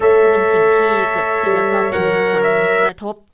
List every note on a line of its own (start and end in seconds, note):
0.00 1.43 A3
0.00 1.92 A4
0.00 2.89 C#5
0.00 1.92 E5
1.43 1.91 G3
1.92 2.89 F#3
1.92 2.89 A#4
1.92 2.40 F#5
2.43 2.89 E5